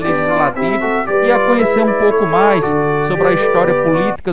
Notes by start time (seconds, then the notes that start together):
0.00 B3 D4 G4 D5
0.28 F4
0.54 C4 E4 G4 E5
0.80 F#4 A4
1.05 G3 G4 B4 D5
1.32 F4
1.57 G#3 E4 E5
1.86 D5
2.09 A3 A4 C#5
2.60 D3 F#4 D5
3.13 G3 G4 B4
3.38 A3
3.64 B3
3.92 F#4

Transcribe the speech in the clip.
legislativo e a conhecer um pouco mais sobre a história política